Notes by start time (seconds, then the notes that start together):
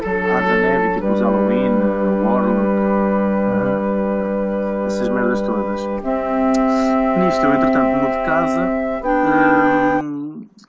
0.00 F#3 D4 A4
1.00 G3 G4 B4
6.03 C4 E5
9.00 B3 D4 G5